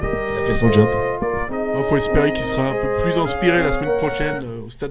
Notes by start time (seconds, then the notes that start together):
0.00 G3 G4 A#4 D#5
0.60 A3 F4 C5
1.19 A#3 A#4 D5
1.48 C4 D#4 G#4 D#5
1.77 C#4
2.09 C4
2.36 A#4
2.65 G#3 G#4 C5
3.24 C#4 C#5 F5
3.56 C4
3.81 A#3 A#4 F#5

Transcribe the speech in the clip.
Il a fait son job. Il faut espérer qu'il sera un peu plus inspiré la semaine prochaine euh, au stade